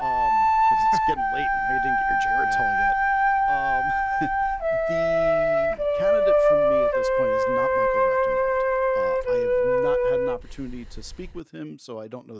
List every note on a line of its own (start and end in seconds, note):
0.00 1.15 A5
1.15 4.59 G5
4.59 5.75 E5
5.77 6.92 D5
6.92 9.23 C5
9.24 10.40 B4